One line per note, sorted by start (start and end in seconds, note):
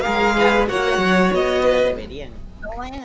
0.00 0.67 G#4
0.00 0.35 A#4
0.00 0.65 F5
0.06 0.68 G#3
0.36 0.69 B4
0.67 0.97 A#3
0.67 1.96 F#4
0.67 1.63 C#5
0.67 1.33 F#5
0.97 1.30 F#3
1.33 1.97 B3
1.33 1.98 D#5
1.63 1.95 B4